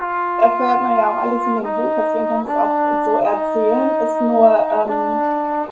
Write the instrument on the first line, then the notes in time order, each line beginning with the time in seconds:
trombone
0.00 F4
1.63 D#4
2.47 D4
3.23 D#4
4.87 D4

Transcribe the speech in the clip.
erfährt man ja auch alles in dem Buch, deswegen kann ich es auch so erzählen. Ist nur ähm,